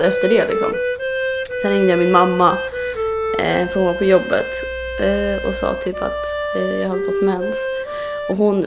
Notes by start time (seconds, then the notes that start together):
0.01 B4
0.48 A4
0.72 B4
0.98 C5
1.48 B4
2.45 C5
2.72 B4
2.95 A4
3.46 C5
5.92 D5
6.90 G4
7.36 C5
7.85 D5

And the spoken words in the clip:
efter det liksom. Sen ringde jag min mamma, eh, för hon var på jobbet eh, och sa typ att eh, jag hade fått mens. Och hon,